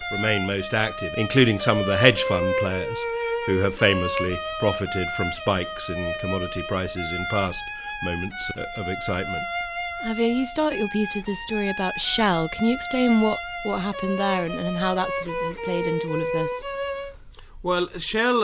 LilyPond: \new Staff \with { instrumentName = "violin" } { \time 4/4 \tempo 4 = 112 f''4 dis''2 d''4 | c''4 ais'2 cis''4 | dis''4 f''4 dis''2~ | dis''4 f''4 gis''4. fis''8 |
f''1 | gis''4 ais''8 gis''4 fis''8 f''4~ | f''2 cis''4 dis''4 | cis''8 b'8 ais'4 b'4 cis''4 | }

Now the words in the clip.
remain most active, including some of the hedge fund players who have famously profited from spikes in commodity prices in past moments uh, of excitement. Javier, you start your piece with this story about Shell. Can you explain what, what happened there and, and how that sort of has played into all of this? Well, Shell